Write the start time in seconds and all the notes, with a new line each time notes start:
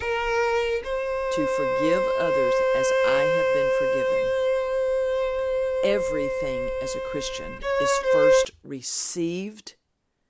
0.00 A#4
0.84 C5
7.62 C#5
8.03 C5